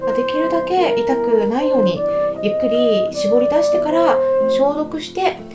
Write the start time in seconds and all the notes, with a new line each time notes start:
0.00 C5
0.78 A#4
1.58 C5
1.96 D5
2.35 D#5
3.14 D5
3.89 C5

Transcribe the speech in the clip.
できるだけ痛くないようにゆっくり絞り出してから消毒して